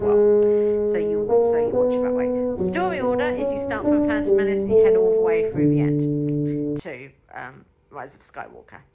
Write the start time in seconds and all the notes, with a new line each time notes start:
0.00 G#3
1.28 A#3
1.72 B3
2.58 F#3
3.00 B3
3.37 C#4
3.83 D4
4.25 G3
4.68 A3
5.54 D3